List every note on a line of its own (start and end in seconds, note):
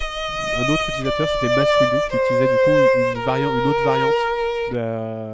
0.00 1.03 D#5
1.04 2.09 D5
2.10 3.14 C5
3.14 4.72 A#4